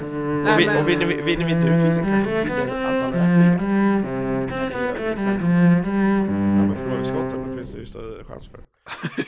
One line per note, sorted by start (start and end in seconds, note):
0.00 1.35 D3
1.36 2.03 E3
2.03 2.24 G3
2.24 2.47 A3
2.48 2.67 B3
2.67 3.13 C4
3.13 3.58 F3
3.58 4.03 G3
4.03 4.48 C3
4.50 4.71 C4
4.71 4.94 B3
4.97 5.16 A3
5.16 5.39 G3
5.40 5.83 F3
5.83 6.28 G3
6.28 6.73 G2
6.74 7.64 C3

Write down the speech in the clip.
och vi, men- och vinner, vi, vinner vi inte utvisningen kanske vi vinner antal räddningar. Nej, det gör vi ju sällan. Ja, men förlorar vi skotten då finns det ju större chans för det.